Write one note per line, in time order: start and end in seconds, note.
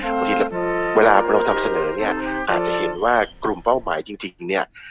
0.00 0.50 A3
0.00 0.50 C4
0.00 0.49 C5
0.00 0.50 F5
0.50 0.99 F3
0.50 1.47 F4
0.50 1.00 A4
0.50 1.00 D#5
1.00 1.49 A#3
1.00 1.98 A#4
1.00 1.24 D5
1.24 2.47 C5
1.47 1.97 D#3
1.47 1.95 G4
1.95 2.46 C3
1.95 2.45 D#4
1.95 2.22 A4
2.24 2.48 G4
2.47 2.97 F3
2.47 2.97 F4
2.47 2.97 A4
2.47 2.96 D5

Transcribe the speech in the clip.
บางทีเวลาเราทำเสนอเนี่ยอาจจะเห็นว่ากลุ่มเป้าหมายจริง ๆ เนี่ย